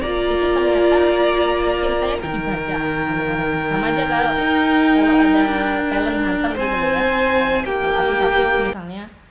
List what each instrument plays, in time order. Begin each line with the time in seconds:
0.00 cello A#3, viola F4, violin D5 A#5
2.19 cello D#3, viola D#4, violin A#4 G5
4.37 cello D#4
5.46 cello D4
6.54 cello C4, violin C5 G#5
7.64 cello A#3, violin G4 G5